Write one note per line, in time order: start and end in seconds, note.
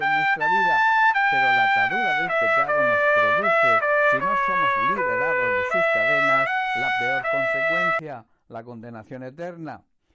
0.00 0.38 G5
0.39 1.14 A5
1.14 1.90 G5
1.90 2.28 F#5
2.28 2.66 E5
2.67 3.42 D5
3.42 3.80 E5
3.81 4.19 D5
4.20 4.96 C#5
4.96 5.70 B4
5.70 6.46 E5
6.46 7.22 F#5
7.23 7.99 E5